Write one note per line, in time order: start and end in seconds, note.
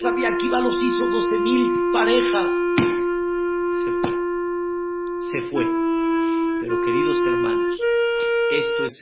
0.00 5.53 F4
5.53 6.64 E4
6.66 7.77 F4
7.78 8.89 A#4